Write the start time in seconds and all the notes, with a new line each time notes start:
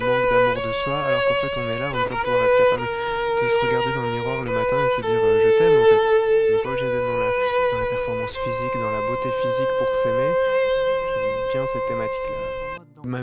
0.00 B4
0.55 C#5
1.93 B4
2.11 A#4
2.24 B4
2.77 A#4
4.46 B4
5.02 A4
6.64 B4
8.34 C5